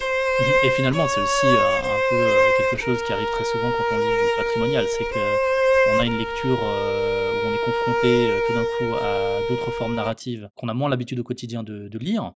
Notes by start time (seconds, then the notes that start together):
0.00 C5
0.93 C#5
1.83 C5
2.80 A#4
5.12 C5
6.05 A#4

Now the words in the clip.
Mmh. Et finalement, c'est aussi un, un, peu euh, quelque chose qui arrive très souvent quand on lit du patrimonial, c'est que on a une lecture euh, où on est confronté euh, tout d'un coup à d'autres formes narratives qu'on a moins l'habitude au quotidien de, lire.